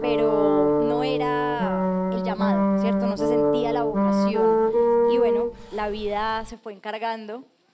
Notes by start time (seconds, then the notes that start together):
0.00 D3
1.58 F#3
2.37 G3
3.15 D3
3.93 G3
4.32 A3
4.71 A#3